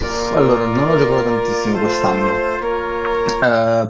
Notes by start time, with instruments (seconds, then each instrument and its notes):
0.00 bassoon A#2, cello F4, violin A#4, flute D5
0.87 bassoon A#3
1.72 bassoon A3, violin C5, flute C5
2.59 bassoon A#3, violin A#4, flute C#5